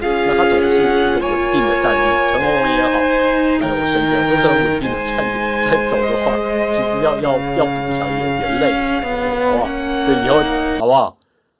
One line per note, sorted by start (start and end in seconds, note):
0.00 1.22 C#4
0.00 2.40 F4
0.00 1.20 G#4
0.00 0.60 F5
0.62 1.22 F#5
1.20 2.42 A#3
1.20 2.39 C#5
1.20 3.60 G#5
2.39 6.03 D#4
2.39 3.59 C5
2.46 3.62 D#4
3.60 4.83 D#3
3.60 4.81 A#4
3.60 4.80 G5
4.82 7.22 G#3
4.82 7.23 C5
4.82 6.01 G#5
6.01 9.62 G#4
6.01 7.21 D#5
7.22 8.42 C#3
7.22 10.80 C#5
7.22 9.62 F5
8.43 9.02 C#4
9.02 9.61 B3
9.61 10.80 A#3
9.61 10.22 C#4
9.61 10.80 F#5
10.23 10.80 D#4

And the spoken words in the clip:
那他总是一个稳定的战力，陈宏文也好，还有神权啊，都是很稳定的战力。再走的话，其实要要要补强也也累了，也累，好不好？所以以后好不好？